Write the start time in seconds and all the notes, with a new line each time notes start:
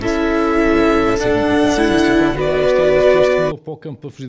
0.00 C#4 E4 A4 E5
1.18 D4 F#5
1.77 E4
2.34 B3 F#4 B4
2.40 D5